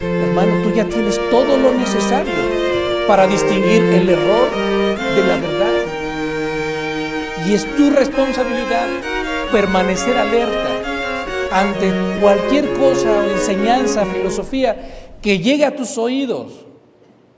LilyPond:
<<
  \new Staff \with { instrumentName = "violin" } { \time 4/4 \tempo 4 = 133 c''2 d''2 | dis''4 f''8 dis''8 d''4 c''4~ | c''4 d''4 dis''4 f''4 | d''4 g''2.~ |
g''2 gis''2 | fis''8 f''8 fis''4 f''4 dis''4 | f''4 fis''8 f''8 dis''2 | cis''1 | }
  \new Staff \with { instrumentName = "violin" } { \time 4/4 a'2 ais'2~ | ais'4 c''4. ais'4. | a'4 ais'2 c''4 | ais'1~ |
ais'2 c''2 | ais'8 cis''4 c''8 cis''4 dis''4 | cis''2. c''4 | gis'2 fis'8 gis'8 ais'4 | }
  \new Staff \with { instrumentName = "viola" } { \time 4/4 f'1 | g'4 f'2 g'4 | f'2 g'4 c'4 | f'4 dis'2.~ |
dis'2.~ dis'8 f'8 | fis'8 ais'8 gis'2.~ | gis'4 fis'8 gis'8 ais'4 gis'8 fis'8 | f'4. dis'8 cis'4 fis'4 | }
  \new Staff \with { instrumentName = "cello" } { \time 4/4 f2 ais4 a4 | g4 a4 ais4 dis4 | f4 ais8 a8 g4 a4 | ais4 dis2. |
dis'4 cis'4 c'8 ais8 c'8 cis'8 | dis'4 gis4 cis'4 c'4 | cis'8 c'8 ais8 gis8 fis4 gis4 | cis4 cis'8 b8 ais8 gis8 fis8 gis8 | }
>>